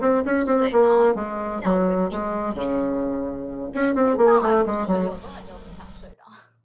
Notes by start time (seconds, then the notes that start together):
0.00 C4
0.25 C#4
0.46 C4
0.72 A#3
1.15 G#3
1.64 F#3
2.10 G#3
2.54 C#3
3.74 C#4
3.95 C4
4.17 A#3
4.41 A3
4.66 G#3
4.87 F#3